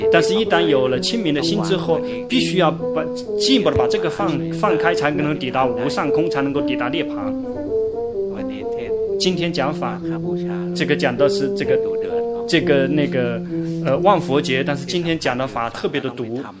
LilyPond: \new Staff \with { instrumentName = "tuba" } { \time 4/4 \tempo 4 = 129 a4 gis4 fis4 e4 | b4 e4 b4 gis4 | a4 e4 a4 fis4 | b4 a4 d'4. c'8 |
b16 d'16 a8 ais8 g8 c'8 ais8 a8 g8 | f4. e8 f2 | g4 a4 ais4 f4~ | f4 e4 f2 | }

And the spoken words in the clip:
但是，一旦有了清明的心之后，必须要把进一步的把这个放放开，才能抵达无上空，才能够抵达涅槃。今天讲法，这个讲的是这个这个那个呃，万佛节，但是今天讲的法特别的毒，